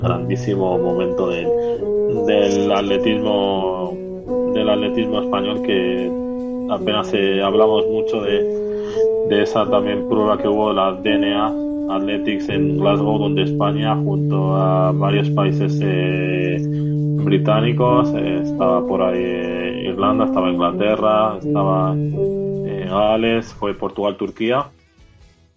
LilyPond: \new Staff \with { instrumentName = "tuba" } { \time 4/4 \tempo 4 = 84 b,4 b4 ais8 gis8 ais4 | b4 fis4 b2~ | b4. fis4 a4 gis8~ | gis8 a4 b4 cis'4 d'8~ |
d'4. d2~ d8~ | d1~ | d4 d'4 b2 | c'4 fis4 d4 g4 | }